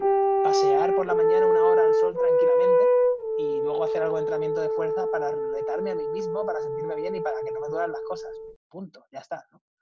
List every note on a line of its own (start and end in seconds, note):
0.00 1.06 G4
1.07 2.14 A4
2.14 3.19 B4
3.19 8.55 A4